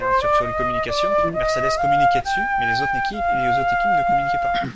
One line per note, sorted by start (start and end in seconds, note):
0.00 0.21 C5
0.21 0.42 D5
0.42 0.86 D#5
0.87 1.32 D5
1.32 1.77 D#5
1.77 2.21 F5
2.24 3.13 G5
3.13 4.65 F5